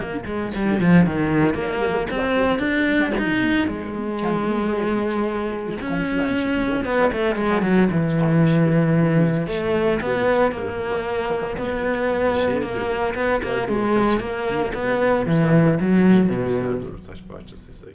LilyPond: \new Staff \with { instrumentName = "cello" } { \time 4/4 \tempo 4 = 114 ais8 gis8 g8 f8 dis4 ais4 | c'4 d'4 dis'4 gis4~ | gis2. cis'4~ | cis'4 b8 a8 gis8 fis8 e4~ |
e2 a4 b4 | ais2 b2 | ais4 b8 ais8 gis4 ais4 | b4 e4 fis4 b,4 | }